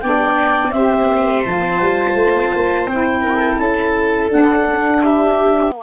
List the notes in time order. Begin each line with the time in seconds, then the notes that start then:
0.00 B3 D4 D5 G5
0.71 C4 G4 C5 E5
1.45 F3 F4 A5
1.81 G3
2.14 A3
2.54 A#3
2.86 C4 E4 G5
3.21 A#4
3.58 C#4 A4 A5
4.29 D4 F#5
5.03 G4 E5